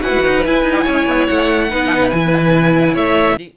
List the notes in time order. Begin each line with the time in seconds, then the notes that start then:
0.00 E4 F#4 B4 F#5
0.24 D#4
0.44 E4 G#5
0.62 D#4
0.83 C#4 C#5
1.06 B3
1.26 A3 F#5
1.69 B3 D#4 B4
2.10 E3 E4 G#5
2.93 A3 C#5 E5